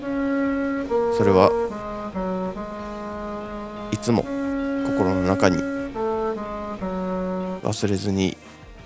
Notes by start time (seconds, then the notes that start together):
0.00 C#4
0.88 A#3
1.68 G#3
2.13 F#3
2.54 G#3
4.22 C#4
5.93 A3
6.34 G#3
6.80 F#3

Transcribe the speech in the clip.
それはいつも心の中に忘れずに